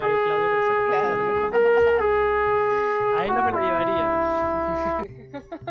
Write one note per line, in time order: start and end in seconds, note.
0.01 1.52 G#4
1.52 2.00 A#4
2.00 3.26 G#4
3.28 3.53 F#4
3.53 5.04 E4